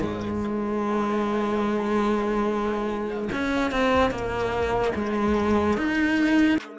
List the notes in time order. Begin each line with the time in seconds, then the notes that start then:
0.00 G#3
3.32 C#4
3.71 C4
4.10 A#3
4.95 G#3
5.77 D#4